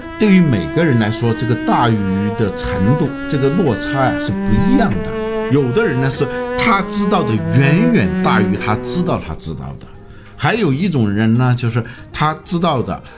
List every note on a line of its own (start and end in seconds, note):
0.00 1.22 E4
1.24 1.85 D#4
1.85 2.44 A#3
2.44 3.06 B3
3.06 3.67 C#4
3.69 4.30 D4
4.30 4.91 G3
4.93 5.53 A3
5.53 6.14 A#3
6.15 6.75 B3
6.75 7.36 G#3
7.36 7.95 E3
7.95 8.56 F#3
8.58 9.19 B2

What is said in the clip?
对于每个人来说，这个大于的程度，这个落差呀、是不一样的。有的人呢是他知道的远远大于他知道他知道的，还有一种人呢，就是他知道的